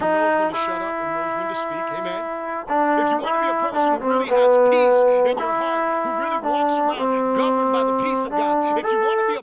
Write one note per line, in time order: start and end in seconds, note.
0.00 0.52 D#4
0.52 2.67 E4
2.68 3.22 D4
3.24 3.73 E4
3.73 4.00 D4
4.00 4.27 C4
4.29 5.36 B3
5.38 6.42 E4
6.42 6.96 D4
6.97 8.30 C4
8.30 8.83 D4
8.83 9.36 A4